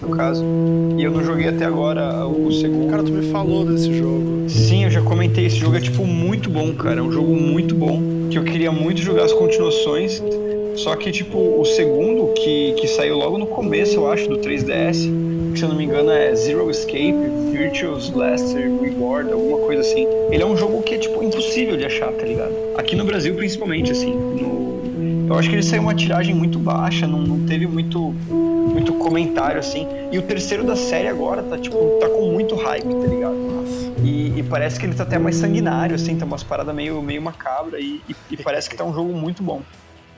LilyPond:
\new Staff \with { instrumentName = "tuba" } { \time 4/4 \tempo 4 = 53 e2 dis4 e4 | a,4 b,4 e2 | a4 gis4 a2 | gis4 e4 a4 d'8 cis'8 |
b4 a2.~ | a4 b4 e2~ | e4 e'4 cis'4 b4 | a4 b4 b,4 e4 | }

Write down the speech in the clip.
no caso. E eu não joguei até agora o, o segundo. Cara, tu me falou desse jogo. Sim, eu já comentei. Esse jogo é, tipo, muito bom, cara. É um jogo muito bom. Que eu queria muito jogar as continuações. Só que, tipo, o segundo, que, que saiu logo no começo, eu acho, do 3DS, que se eu não me engano é Zero Escape, Virtuous Last Reward, alguma coisa assim. Ele é um jogo que é, tipo, impossível de achar, tá ligado? Aqui no Brasil, principalmente, assim. No eu acho que ele saiu uma tiragem muito baixa, não, não teve muito muito comentário, assim. E o terceiro da série agora tá, tipo, tá com muito hype, tá ligado? E, e, parece que ele tá até mais sanguinário, assim, tá umas paradas meio, meio macabra e, e, e, parece que tá um jogo muito bom.